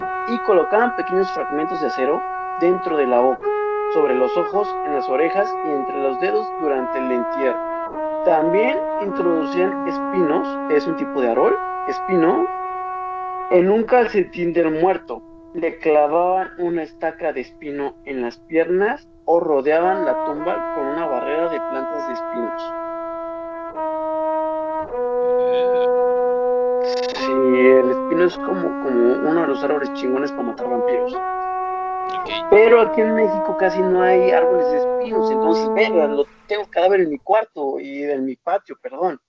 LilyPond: \new Staff \with { instrumentName = "trombone" } { \time 4/4 \tempo 4 = 53 fis'2. gis'4 | fis'2 e'4 dis'4 | cis'2 fis'2 | e'1~ |
e'4. dis'8 e'2~ | e'4 dis'4 b2 | c'4 cis'2 b8 fis'8~ | fis'8 e'8 dis'4 b4 a4 | }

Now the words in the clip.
y colocaban pequeños fragmentos de acero dentro de la boca, sobre los ojos, en las orejas y entre los dedos durante el entierro. También introducían espinos, es un tipo de arol, espino, en un calcetín del muerto. Le clavaban una estaca de espino en las piernas o rodeaban la tumba con una barrera de plantas de espinos. Sí, el espino es como, como uno de los árboles chingones para matar vampiros. Pero aquí en México casi no hay árboles de espinos, entonces, verga, lo tengo cadáver en mi cuarto y en mi patio, perdón.